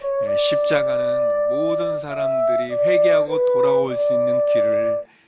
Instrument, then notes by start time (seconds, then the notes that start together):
horn
0.00 C#5
0.27 D5
2.09 E5
2.69 D5
3.27 B4
3.88 D5